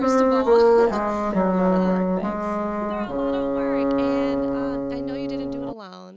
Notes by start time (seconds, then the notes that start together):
0.00 C4
0.45 A#3
0.89 G#3
1.34 F#3
2.21 G#3
3.07 C#3